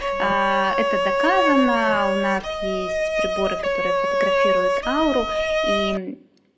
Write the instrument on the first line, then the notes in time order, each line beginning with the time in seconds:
violin
0.00 C#5
2.43 D#5
3.63 C#5
4.82 D#5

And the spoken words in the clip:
А, Это доказано. У нас есть приборы, которые фотографируют ауру и